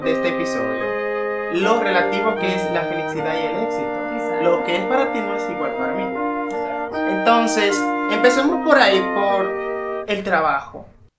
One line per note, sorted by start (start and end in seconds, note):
0.00 0.79 C4
0.00 0.79 G4
0.00 1.58 C5
0.00 1.58 D#5
0.79 1.97 G#3
0.79 1.58 G#4
1.58 2.37 D4
1.58 8.89 A#4
1.58 2.36 F5
1.98 2.37 G3
2.36 2.76 F3
2.36 3.14 D#4
2.36 3.15 G5
2.76 3.16 D#3
3.14 5.74 A#3
3.14 5.71 D4
3.14 6.92 F5
5.72 6.15 C4
5.72 6.12 D#4
6.14 6.52 D4
6.14 6.50 F4
6.50 6.91 A#3
6.50 6.90 D4
6.92 7.69 D#4
6.92 7.68 G5
7.68 8.48 D4
7.68 8.48 F4
7.68 8.47 F5
8.48 9.26 C4
8.48 8.89 D#4
8.48 10.09 D#5
8.89 9.28 F4
8.89 9.29 A4
9.26 10.05 A#3
9.26 10.07 G4
9.26 10.08 A#4